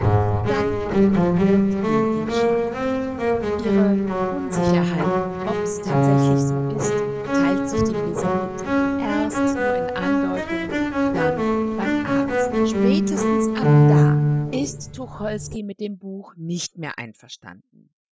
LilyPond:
\new Staff \with { instrumentName = "double bass" } { \time 4/4 \tempo 4 = 132 gis,4 gis4 g8 f8 g4 | a4 ais4 c'4 ais8 gis8 | g4 fis4 f4 fis4 | gis4 cis2 gis4 |
cis'4 a8 gis8 fis4 cis'4 | d'8 cis'8 b4 cis'8. dis'16 e'8 d'8 | cis'8 b8 a4 d'8 cis'8 b8 a8 | g4 a4 d2 | }